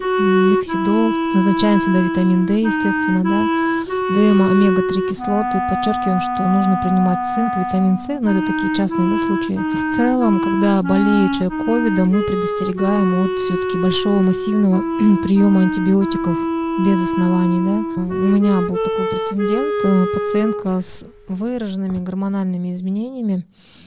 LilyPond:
\new Staff \with { instrumentName = "clarinet" } { \time 4/4 \tempo 4 = 93 fis'4 e'2. | dis'4 e'4 fis'2 | b1~ | b8. dis'4 e'4 dis'4 e'16~ |
e'8. cis'4 dis'4 gis'4 fis'16~ | fis'2~ fis'8. e'4 dis'16~ | dis'8. e'2.~ e'16 | fis'8 gis'8 a'4 gis'2 | }